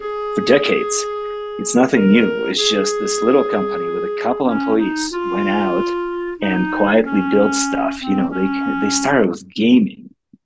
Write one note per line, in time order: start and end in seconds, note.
0.00 1.91 G#4
1.92 2.55 A#4
2.55 4.45 G#4
4.45 4.77 C#4
4.77 5.09 D#4
5.09 6.37 F4
6.38 7.02 D#4
7.02 7.98 C#4
7.99 8.28 C4
8.28 9.24 C#4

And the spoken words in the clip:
for decades. It's nothing new. It's just this little company with a couple employees went out and quietly build stuff. You know, they they started with gaming,